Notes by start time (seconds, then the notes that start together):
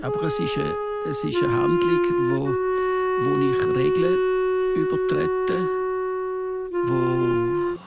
0.00 G#4
1.31 F4
2.42 F#4
6.70 F4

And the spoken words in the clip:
Aber es ist eine, es ist eine Handlung, wo, wo ich Regeln übertrete, wo